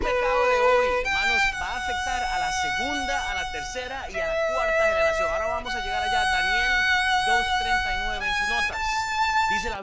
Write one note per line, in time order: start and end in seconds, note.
0.02 1.04 B4
1.04 1.52 G5
1.52 4.09 F#5
4.13 5.63 E5
5.63 8.20 F#5
8.20 8.71 G#5
8.72 9.75 A5